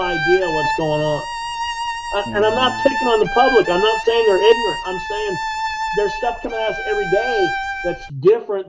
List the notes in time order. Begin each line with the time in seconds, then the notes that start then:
0.00 G5
0.41 A5
0.80 A#5
2.42 A5
3.25 G5
3.64 A5
4.04 A#5
4.84 A5
6.49 G5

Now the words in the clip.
idea what's going on? Uh, and I'm not mm-hmm. picking on the public. I'm not saying they're ignorant. I'm saying there's stuff coming at us every day that's different